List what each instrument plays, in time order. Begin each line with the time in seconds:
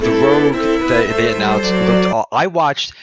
0.00 cello A3, viola C4, violin E4 A4
0.26 cello B3, viola D4
0.52 cello C4, viola E4, violin A4 E5
0.80 cello B3, violin B4
1.08 cello A3, viola A4, violin C5
1.37 cello G3
1.62 cello F#3, violin D5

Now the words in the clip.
The Rogue they they announced looked. All, I watched.